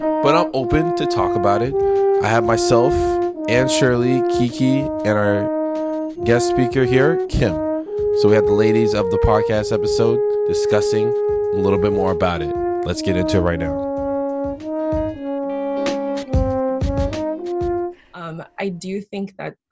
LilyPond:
\new Staff \with { instrumentName = "horn" } { \time 4/4 \tempo 4 = 107 dis'4 f'2 g'4 | f'2 dis'4 f'4 | dis'2. f'4 | fis'4 dis'4 gis'2 |
ais'4 gis'2.~ | gis'2 f'4 dis'4 | cis'2 dis'4 cis'4~ | cis'4 c'4 cis'8 dis'8 f'4 | }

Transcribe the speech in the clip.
but I'm open to talk about it. I have myself and Shirley, Kiki, and our guest speaker here, Kim. So we have the ladies of the podcast episode discussing a little bit more about it. Let's get into it right now. Um, I do think that